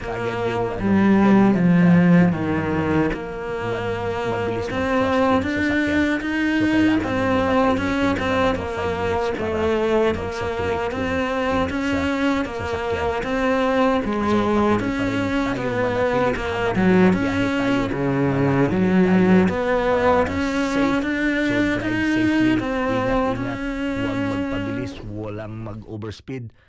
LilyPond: \new Staff \with { instrumentName = "cello" } { \time 4/4 \tempo 4 = 77 ais4 g4 f4 dis4 | ais2 c'4 d'4 | dis'4 c'4 cis'8 c'8 ais4 | a4 ais4 c'4 cis'4 |
ais4 c'4 gis4 cis'4 | b4 ais8 fis8 cis'4 cis4 | fis4 b4 cis'4 d'4 | dis'4 c'4 cis'2 | }